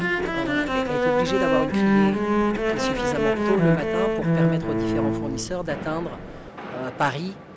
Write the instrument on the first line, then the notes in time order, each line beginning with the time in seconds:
cello
0.00 F4
0.26 E4
0.46 D4
0.67 C4
0.86 B3
1.26 C4
1.71 G3
2.13 G#3
2.56 A3
2.77 C4
2.96 B3
3.16 A3
3.37 G#3
3.58 E3
3.80 A3
4.23 E3
4.61 A2